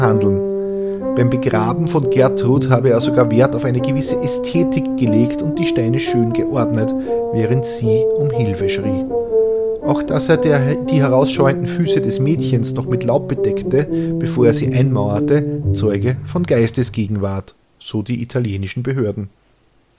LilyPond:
\new Staff \with { instrumentName = "tuba" } { \time 4/4 \tempo 4 = 119 g2 c'4 f4 | g4 c4 d'4. c'8 | b4 c'4 d'4 e'4 | f'8 e'8 d'8 c'8 ais4. a8~ |
a8 ais8 g8 c'8 ais8 a4 d'8 | c'8 b4 c'4 f4 g8~ | g8 c4 fis4 g8 fis8 e8~ | e8 d8 c4 d4 g,4 | }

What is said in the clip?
Handeln. Beim Begraben von Gertrud habe er sogar Wert auf eine gewisse Ästhetik gelegt und die Steine schön geordnet, während sie um Hilfe schrie. Auch dass er der, die herausschauenden Füße des Mädchens noch mit Laub bedeckte, bevor er sie einmauerte, zeuge von Geistesgegenwart so die italienischen Behörden.